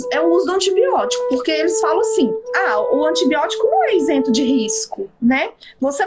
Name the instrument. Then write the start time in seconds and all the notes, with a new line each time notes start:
horn
0.00 B4
0.49 F#4
0.98 B4
1.46 A4
2.43 B4
3.42 A4